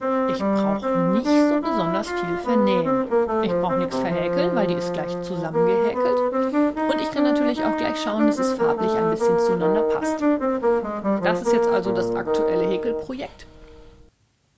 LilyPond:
\new Staff \with { instrumentName = "bassoon" } { \time 4/4 \tempo 4 = 147 c'4 g4 c'4 d'4 | e'4 f'4 b4 c'8 ais8 | a8 f8 c'8 c8 f2~ | f4. ais4 b4 c'8 |
d'8 dis'4 d'4 dis'4. | d'8 c'8 ais8 a4 ais4 dis8~ | dis8 dis'8 d'8 c'8 ais8 gis8 g8 f8 | ais4 ais,4 dis2 | }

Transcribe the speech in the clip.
ich brauche nicht so besonders viel vernähen. Ich brauche nichts verhäkeln, weil die ist gleich zusammengehäkelt. Und ich kann natürlich auch gleich schauen, dass es farblich ein bisschen zueinander passt. Das ist jetzt also das aktuelle Häkelprojekt.